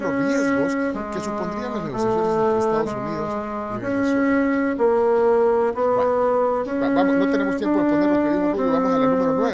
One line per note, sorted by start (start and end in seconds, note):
0.00 0.94 C#4
0.94 1.89 G#3
1.93 2.84 A3
2.84 3.80 G#3
3.81 4.76 C#4
4.78 5.73 A#3
5.74 6.65 B3
6.65 7.60 C#4
7.62 8.56 D4
8.56 9.51 C4